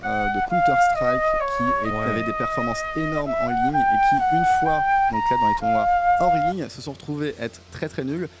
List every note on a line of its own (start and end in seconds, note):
0.01 0.48 F#5
0.49 0.95 F5
0.95 1.40 D#5
1.40 1.84 C#5
1.84 3.23 D#5
3.25 3.47 E5
3.47 3.70 F#5
3.72 4.18 G5
4.18 4.64 F#5
4.64 5.11 G5
5.12 5.59 A#5
5.60 6.52 F5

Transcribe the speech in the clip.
euh, de Counter-Strike qui est- Ouais. avaient des performances énormes en ligne et qui, une fois, donc là dans les tournois hors ligne, se sont retrouvés être très très nuls.